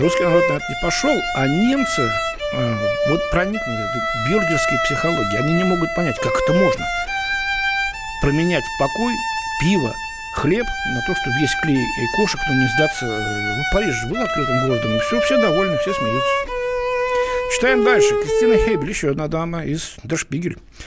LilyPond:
\new Staff \with { instrumentName = "violin" } { \time 4/4 \tempo 4 = 102 c''4 f''2 e''4 | d''2 e''2~ | e''2~ e''8 c''4 f''8 | g''4. a''2~ a''8~ |
a''2 g''2 | a''4 g''4 fis''2 | e''4 d''2 cis''4 | b'2 gis'4 a'4 | }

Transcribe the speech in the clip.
Русский народ на это не пошел, а немцы э, вот проникнуты этой бюргерской психологией. Они не могут понять, как это можно променять покой, пиво, хлеб на то, чтобы есть клей и кошек, но не сдаться. В Париже был открытым городом, и все, все довольны, все смеются. Читаем дальше. Кристина Хебель, еще одна дама из Дашпигель,